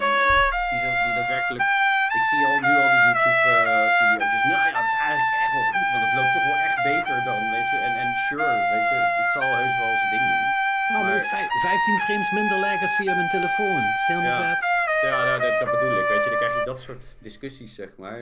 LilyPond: \new Staff \with { instrumentName = "trumpet" } { \time 4/4 \tempo 4 = 115 cis''4 f''2 g''4 | a''4 f''4 e''4 f''4 | g''4 a''2 g''4~ | g''4 f''8 g''2~ g''8 |
f''2 g''2~ | g''4. gis''8 ais''4 gis''4~ | gis''4 g''2. | f''8 dis''8 d''8 dis''8 d''2 | }